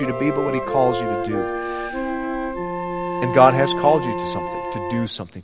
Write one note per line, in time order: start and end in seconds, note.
0.00 0.35 A#3
0.00 0.64 G4
0.00 1.26 C5
0.00 0.65 E5
0.36 0.65 G3
0.65 1.29 A3
0.65 1.91 F4
0.65 1.30 F5
1.28 1.92 A#3
1.28 1.91 D5
1.28 2.55 G5
1.92 2.56 C4
1.92 2.53 E4
1.92 5.06 C5
2.53 4.45 F3
2.53 5.06 F4
2.53 5.06 A5
4.45 5.06 F4